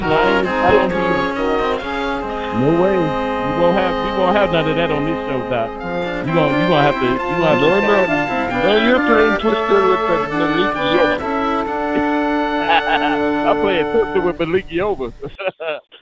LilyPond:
<<
  \new Staff \with { instrumentName = "oboe" } { \time 4/4 \tempo 4 = 134 ais'4 gis'4 cis''4 dis''4 | f''4 dis''2.~ | dis''1~ | dis''4 f''4 g''2 |
a''2. g''4 | f''4 e''2 fis''4 | g''4 e''4 fis''2~ | fis''1 | }
  \new Staff \with { instrumentName = "saxophone" } { \time 4/4 fis'8 f'8 dis'4 gis'4 fis'4 | gis'1~ | gis'1~ | gis'2 c''2~ |
c''2 f''4. e''8 | d''4 cis''2 d''4~ | d''4 a'2.~ | a'1 | }
  \new Staff \with { instrumentName = "cello" } { \time 4/4 dis'8 cis'8 c'4 cis'4. c'8 | cis'4 c'2.~ | c'1~ | c'4. d'8 e'8 f'8 g'8 e'8 |
f'4. g'8 f'8 e'8 d'8 e'8 | f'8 g'8 a'2. | d'4 e'4 d'2~ | d'1 | }
  \new Staff \with { instrumentName = "bassoon" } { \time 4/4 dis4 gis8 fis8 f4 dis4 | cis4 gis2.~ | gis1~ | gis4 f4 c'8 d'8 e'8 c'8 |
f'8 f8 f'8 e'8 d'8 c'8 b8 cis'8 | d'4 a2 d'4 | b4 cis'4 d'2~ | d'4 d2. | }
>>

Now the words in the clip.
mine is not on penis. No way. We won't have we won't have none of that on this show, Doc. You gonna you gonna have to you gonna have No, to no, no. You're playing twister with the Malik Yoba. I'm playing Twister with Malik Yoba.